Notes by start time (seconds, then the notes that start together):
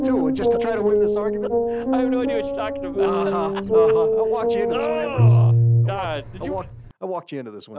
0.00 C4
0.41 A#3
0.77 G#3
1.49 A#3
1.85 C4
2.23 C#4
2.94 G3
3.69 A3
4.41 A#3
5.17 A#2